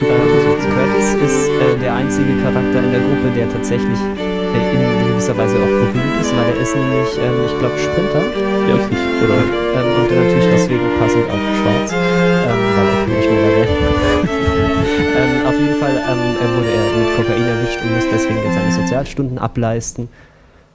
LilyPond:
<<
  \new Staff \with { instrumentName = "violin" } { \time 4/4 \tempo 4 = 101 a'4 ais'4 a'4 g'4~ | g'2. d''4~ | d''4 b'4 e''8 d''8 cis''4 | d''2. f''4 |
d''4 c''4 ais'4 dis''4 | f''4 e''4 c''4 d''4 | e''4 fis''4 a''2 | ais''8 a''8 g''2 a''4 | }
  \new Staff \with { instrumentName = "violin" } { \time 4/4 fis'4 g'4. fis'8 d'4~ | d'2. a'4~ | a'4 g'4 e'2 | fis'2 g'4 f'4~ |
f'8 ais'8 a'4 f'4 ais'4 | c''4 ais'4 a'4. gis'8 | a'2. d''4~ | d''2 c''2 | }
  \new Staff \with { instrumentName = "viola" } { \time 4/4 d'2 c'8 d'8 b4~ | b2. d'4~ | d'2 b4 a4~ | a2 ais4 c'4 |
ais8 f'4 dis'8 d'4 dis'4 | gis'4 g'4 e'4 d'4 | cis'4 d'2 f'4~ | f'2 e'4 c'4 | }
  \new Staff \with { instrumentName = "cello" } { \time 4/4 d4 g4 d4 g,4~ | g,2 g4 fis4~ | fis4 g4 gis4 a4 | d2 g4 a4 |
ais8 d8 f4 ais,4 g4 | f4 g4 a4 b4 | a4 d'2~ d'8 c'8 | ais8 a8 ais4 c'4 f4 | }
>>